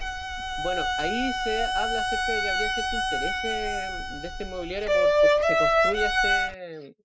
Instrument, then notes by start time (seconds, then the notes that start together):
violin
0.00 F#5
4.87 D5
5.42 E5
5.93 F#5